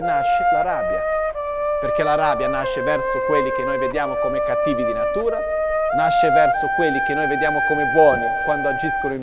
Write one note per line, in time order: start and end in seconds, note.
0.00 0.65 F5
0.67 1.32 D#5
1.33 2.62 D5
2.62 3.92 C5
3.93 5.24 D5
5.25 5.89 D#5
5.89 6.52 F5
6.52 9.13 G5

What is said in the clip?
nasce la rabbia, perché la rabbia nasce verso quelli che noi vediamo come cattivi di natura, nasce verso quelli che noi vediamo come buoni, quando agiscono in